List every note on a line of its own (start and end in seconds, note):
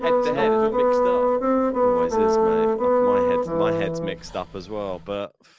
0.00 0.34 B3
0.36 0.70 A3
0.71 1.39 B3
1.39 1.73 C4
1.73 2.07 B3
2.09 2.77 A3
2.77 3.44 B3
3.44 4.13 E3